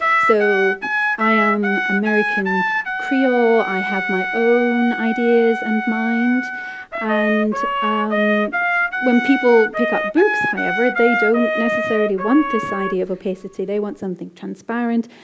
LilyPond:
\new Staff \with { instrumentName = "trumpet" } { \time 4/4 \tempo 4 = 148 e''4 fis''4 gis''4 e''4 | fis''4 gis''4 a''4 fis''4~ | fis''1~ | fis''1~ |
fis''4 e''8 dis''4 cis''4. | dis''4 f''4 fis''2 | dis''4 gis''4 fis''4 f''4 | dis''2 cis''2 | }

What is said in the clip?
So I am American Creole, I have my own ideas and mind. And um, when people pick up books, however, they don't necessarily want this idea of opacity. They want something transparent